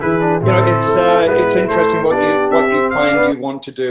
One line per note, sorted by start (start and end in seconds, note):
0.00 0.41 E3
0.00 0.20 E4
0.00 0.41 G#4
0.00 0.43 B4
0.20 0.41 D4
0.41 0.83 A2
0.41 1.24 C4
0.41 2.07 E4
0.41 1.25 A4
0.85 1.24 A3
1.24 1.66 G#3
1.24 1.68 B3
1.24 1.67 B4
1.67 2.09 A3
1.67 2.09 C5
2.09 2.50 B3
2.09 2.69 D4
2.09 2.94 G4
2.09 2.50 D5
2.50 2.92 C4
2.50 2.90 E5
2.69 3.11 C4
2.90 3.32 D4
2.90 3.32 D5
2.90 3.32 F5
3.13 3.32 B3